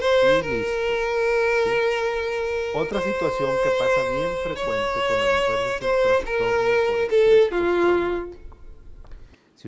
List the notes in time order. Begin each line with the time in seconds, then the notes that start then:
0.00 C5
0.41 A#4
2.92 C5
4.55 C#5
5.81 C5
6.25 A#4
7.10 A4
7.51 F4